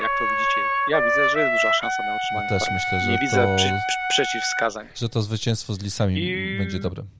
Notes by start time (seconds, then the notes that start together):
0.00 C#5
0.92 D5
1.35 E5
1.81 F#5